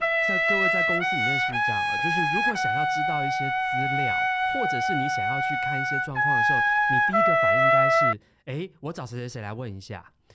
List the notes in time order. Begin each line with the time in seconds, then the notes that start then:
0.00 E5
1.00 F#5
1.52 G#5
2.54 F#5
6.14 G#5
7.12 E5